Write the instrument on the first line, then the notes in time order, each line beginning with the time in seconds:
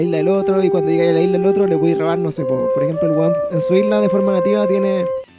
horn
0.00 G4
2.36 C5
2.93 D5
3.51 C5